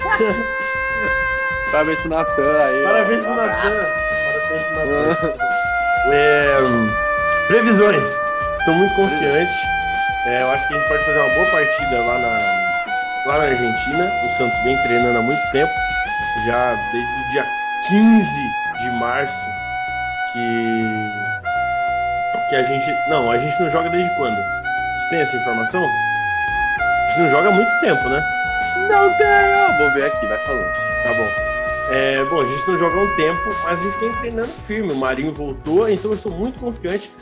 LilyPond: \new Staff \with { instrumentName = "trumpet" } { \time 4/4 \tempo 4 = 56 c''2 d''4 dis''4~ | dis''4 f''4 d''2 | g''2 dis''4 f''4 | fis''4 f''4. fis''8 gis''4~ |
gis''4. fis''2~ fis''8 | f''2. fis''4 | gis''4 f''4 fis''4 f''4 | dis''2 cis''2 | }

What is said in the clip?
parabéns pro Natan aí. Parabéns ó, um pro Natan. Parabéns pro Natan. é, previsões. Estou muito confiante. É, eu acho que a gente pode fazer uma boa partida lá na, lá na Argentina. O Santos vem treinando há muito tempo, já desde o dia 15 de março, que que a gente, não, a gente não joga desde quando? Você tem essa informação? A gente não joga há muito tempo, né? Não tenho. Vou ver aqui, vai falando. Tá bom. É, bom, a gente não joga há um tempo, mas a gente vem treinando firme. O Marinho voltou, então eu sou muito confiante.